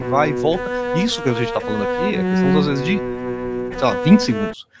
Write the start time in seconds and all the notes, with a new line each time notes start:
0.00 B2
0.56 B3
1.08 A#3
1.60 B3
2.13 F#3
2.64 B2
3.74 B3
4.30 A3